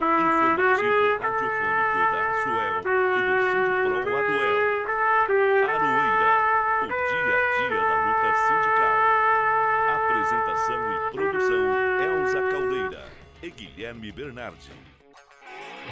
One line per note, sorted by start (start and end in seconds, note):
0.01 0.58 E4
0.58 0.77 F#4
0.77 1.18 G#4
1.22 2.85 A4
2.85 4.05 F#4
4.05 4.86 G#4
4.87 5.28 A4
5.28 5.67 G4
5.67 6.89 A4
6.89 7.70 B4
7.70 11.14 A4
11.16 11.33 G4
11.33 12.95 F#4